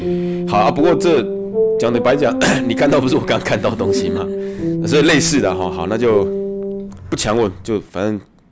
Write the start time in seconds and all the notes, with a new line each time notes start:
0.00 F3
0.77 G3
1.52 A3
1.91 B3
2.28 C4
3.04 F#3
3.81 G3
4.58 E3
5.32 F#3
6.10 G3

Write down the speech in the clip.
好啊，不过这讲的白讲，你看到不是我刚看到东西吗？所以类似的哈，好，那就不强问，就反正